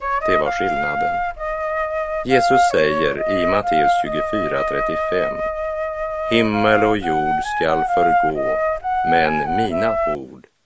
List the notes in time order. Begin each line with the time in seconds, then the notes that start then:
0.00 C#5
0.21 D#5
0.44 F5
1.35 D#5
2.28 F5
2.69 C#5
3.16 D#5
3.62 F5
4.04 D#5
6.51 F5
7.01 F#5
7.43 G#5
7.66 F#5
7.87 F5
8.34 D#5
8.81 F#5
9.25 G#5
9.45 F#5
9.70 E5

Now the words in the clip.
Det var skillnaden. Jesus säger i Matteus 24.35 Himmel och jord skall förgå, men mina ord